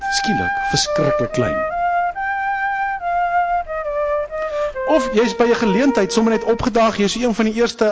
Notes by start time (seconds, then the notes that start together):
0.00 G5
0.85 D5
1.29 D#5
1.69 F5
2.14 G5
2.99 F5
3.65 D#5
3.84 D5
4.29 D#5
4.50 D5
4.74 C5
5.18 A#4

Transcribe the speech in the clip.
skielik verskriklik klein. Of jy's by 'n geleentheid sommer net opgedaag, jy's een van die eerste